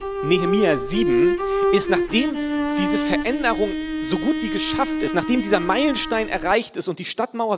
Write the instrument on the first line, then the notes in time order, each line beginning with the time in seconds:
viola
0.00 G4
0.93 F4
1.37 G4
1.84 F4
2.10 D#4
2.33 D4
3.25 D#4